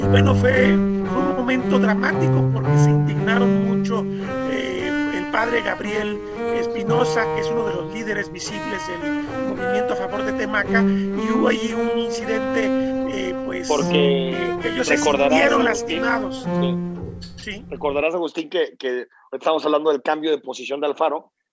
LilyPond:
\new Staff \with { instrumentName = "double bass" } { \time 4/4 \tempo 4 = 113 g,4 g4 fis4 g4 | c4 d4 g2 | c'4 d'4 dis'4 gis4 | ais4 dis2. |
dis'4 d'8 c'8 b4 c'4 | g4 a4 ais4 c'4~ | c'2 f4 f'8 e'8 | d'8 c'8 ais4 c'4 f4 | }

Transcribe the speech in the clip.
Y bueno, fue, fue un momento dramático porque se indignaron mucho eh, el padre Gabriel Espinosa, que es uno de los líderes visibles del movimiento a favor de Temaca, y hubo ahí un incidente, eh, pues, porque eh, que ellos se sintieron lastimados. Sí. Sí. Recordarás, Agustín, que, que estamos hablando del cambio de posición de Alfaro.